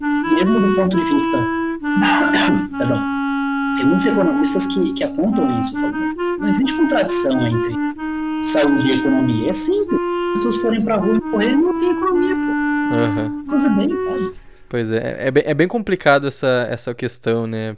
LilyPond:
\new Staff \with { instrumentName = "clarinet" } { \time 4/4 \tempo 4 = 134 d'8 e'8 fis'4 e'2 | d'2 cis'2~ | cis'2.~ cis'8. c'16~ | c'8. d'8 dis'8 f'8 d'8 dis'4 f'16~ |
f'16 dis'8 f'8 d'8 dis'2~ dis'16~ | dis'2 f'2 | dis8 f'8 dis'4 e'4 d'4~ | d'2 cis'4 fis'4 | }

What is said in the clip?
mesmo do ponto de vista. Perdão. Tem muitos economistas que, que apontam isso, falando não existe contradição entre saúde e economia. É simples. Pessoas forem pra rua e morrerem, não tem economia, pô. Uhum. Coisa bem, sabe? Pois é, é bem, é bem complicado essa, essa questão, né?